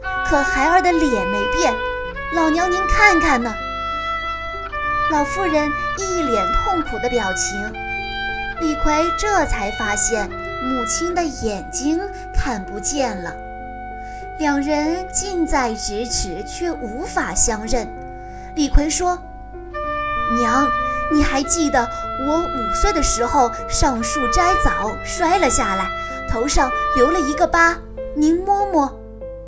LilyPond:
\new Staff \with { instrumentName = "oboe" } { \time 4/4 \tempo 4 = 70 fis'4 b'4. cis''8 d''4 | e''4. d''8 cis''8 d''8 e''4 | fis''4 g''4 e''4 fis''4 | e''4 fis''2.~ |
fis''1~ | fis''2. d''4~ | d''4 e''2. | d''4 e''2 d''4 | }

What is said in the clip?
可孩儿的脸没变，老娘您看看呢。”老妇人一脸痛苦的表情。李逵这才发现母亲的眼睛看不见了。两人近在咫尺，却无法相认。李逵说：“娘，你还记得我五岁的时候上树摘枣摔了下来，头上留了一个疤？您摸摸。”